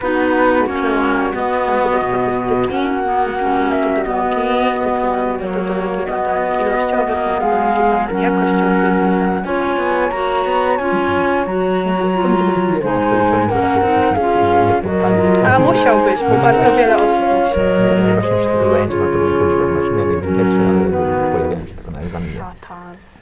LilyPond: <<
  \new Staff \with { instrumentName = "flute" } { \time 4/4 \tempo 4 = 89 b'4 cis''4 dis''2 | fis''4. e''8 dis''2 | cis''4 dis''2 f''4 | fis''2 gis''4 ais''4 |
gis''4 ais''2 gis''4 | fis''4 f''4 dis''4 gis''4 | fis''4 f''4 dis''2 | cis''2 ais'4 b'4 | }
  \new Staff \with { instrumentName = "horn" } { \time 4/4 fis'1~ | fis'1~ | fis'2. gis'4 | ais'2 cis''2~ |
cis''2. c''4 | ais'4 gis'4 ais'4 c''4 | ais'4 gis'8 cis''4~ cis''16 ais'16 c''4 | gis'2 fis'2 | }
  \new Staff \with { instrumentName = "clarinet" } { \time 4/4 dis'4 cis'4 b2 | cis'8 b8 cis'4 b2 | fis4 b2. | cis'2 f'4 fis'4 |
f'4 fis'4 f'4 dis'4 | cis'8 dis'8 f'4 fis'8 f'8 dis'4 | cis'8 dis'8 f'4 ais'4 gis'8 fis'8 | f'2 cis'4 b4 | }
  \new Staff \with { instrumentName = "cello" } { \time 4/4 b4 ais4 b4 b,4 | ais2 b2 | ais4 b4. ais8 gis4 | fis2 cis'8 b8 ais8 b8 |
cis'4 fis2 gis4 | ais8 c'8 cis'4 fis4 gis4 | ais8 c'8 cis'4 fis4 gis4 | cis2 fis4 dis4 | }
>>